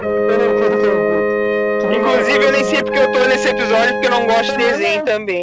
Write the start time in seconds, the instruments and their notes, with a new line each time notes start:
0.00 tuba G#3, trombone D#4, horn C5, trumpet D#5
2.90 trumpet G#5